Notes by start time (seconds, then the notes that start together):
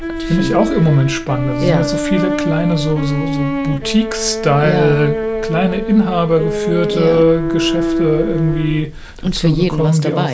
0.00 E4
1.26 D4
2.95 C#4
3.81 A3
6.36 G#3
7.16 E3